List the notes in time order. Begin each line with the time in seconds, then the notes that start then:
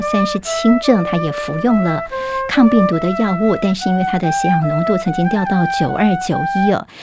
0.00 D5
0.44 E5
0.82 D5
1.66 E5
2.10 C5
2.54 D5
2.91 E5
3.78 F#5
4.22 G5
4.62 E5
5.04 F#5
5.24 G5
5.35 A5
5.45 G5
5.87 F#5
6.31 G5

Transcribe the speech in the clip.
虽然是轻症，她也服用了抗病毒的药物，但是因为她的血氧浓度曾经掉到九二九一哦，